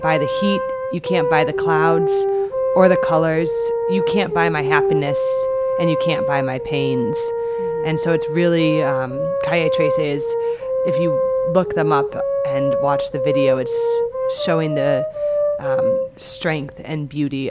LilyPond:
\new Staff \with { instrumentName = "horn" } { \time 4/4 \tempo 4 = 119 c''2 b'4 g'4~ | g'4 c''4. ais'4.~ | ais'8 gis'8 g'4 c''2~ | c''4 ais'2.~ |
ais'4 c''4 cis''4 c''4 | ais'4 c''2 gis'4 | cis''2 c''4 ais'4 | c''8 d''8 dis''4 d''4 c''4 | }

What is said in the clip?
buy the heat, you can't buy the clouds or the colors, you can't buy my happiness, and you can't buy my pains." And so it's really um, Calle is, if you look them up and watch the video, it's showing the um, strength and beauty